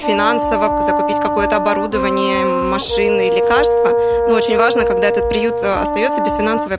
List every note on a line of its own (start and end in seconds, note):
0.00 1.90 D4
1.90 2.85 C4
2.86 5.71 A#3
5.74 6.68 D4